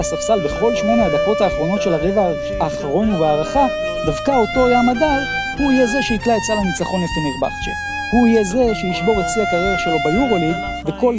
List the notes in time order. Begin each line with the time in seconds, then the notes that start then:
0.01 D5
3.10 D#5
4.32 F5
4.94 G5
5.57 G#5
6.20 A#5
6.63 G5
6.80 A#5
7.43 G#5
8.67 F5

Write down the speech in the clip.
הספסל בכל שמונה הדקות האחרונות של הרבע האחרון ובהערכה, דווקא אותו ים הדר, הוא יהיה זה שיקלע את סל הניצחון לפנרבחצ'ה. הוא יהיה זה שישבור את שיא הקריירה שלו ביורוליג, וכל